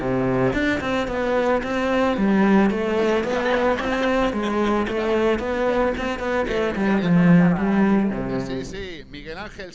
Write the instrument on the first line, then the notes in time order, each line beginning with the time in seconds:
cello
0.00 C3
0.53 D4
0.80 C4
1.07 B3
1.63 C4
2.16 G3
2.70 A3
3.23 B3
3.79 C4
4.32 G#3
4.88 A3
5.39 B3
5.97 C4
6.19 B3
6.47 A3
6.75 G3
7.02 F3
7.57 G3
8.09 C3